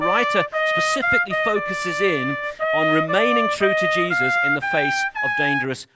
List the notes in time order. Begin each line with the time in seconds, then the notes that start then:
0.00 D5
0.52 D#5
1.01 F5
1.30 D#5
1.54 D5
2.59 D#5
3.07 D5
3.60 D#5
4.09 F5
4.61 G5
5.14 G#5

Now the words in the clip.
writer specifically focuses in on remaining true to Jesus in the face of dangerous